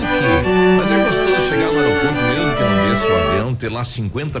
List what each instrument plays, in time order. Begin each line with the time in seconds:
0.00 cello B3, viola D4, violin B4 G5
0.21 viola E4, violin C#5
0.41 cello F#3, viola F#4, violin D5 A5
0.82 cello G3, viola E4, violin G5
1.07 cello A3, viola F#4
1.30 cello B3
1.49 cello C#4, viola E4, violin A4
1.69 viola D4, cello D4, violin F#5
1.95 cello C#4
2.14 cello B3, violin D5 G5
2.36 cello A3, violin F#5
2.55 cello G3, viola B4, violin E5
2.98 cello A3, viola A4, violin C#5
3.23 viola G4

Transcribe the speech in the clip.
o quê? Mas é gostoso chegar no aeroporto, mesmo que não desça o avião, ter lá 50